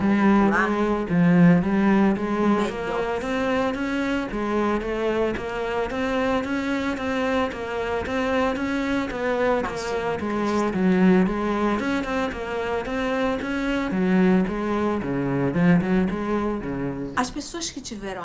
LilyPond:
\new Staff \with { instrumentName = "cello" } { \time 4/4 \tempo 4 = 112 g4 gis4 f4 g4 | gis4 ais4 c'4 cis'4 | gis4 a4 ais4 c'4 | cis'4 c'4 ais4 c'4 |
cis'4 b4 ais4 gis4 | fis4 gis4 cis'8 c'8 ais4 | c'4 cis'4 fis4 gis4 | cis4 f8 fis8 gis4 cis4 | }